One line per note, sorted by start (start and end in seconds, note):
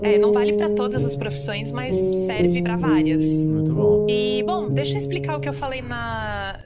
0.00 0.94 G#3
0.95 1.88 C#3
1.88 2.35 F#3
2.38 2.80 F3
2.80 3.74 D#3
3.76 4.67 G#3
4.67 5.61 C#3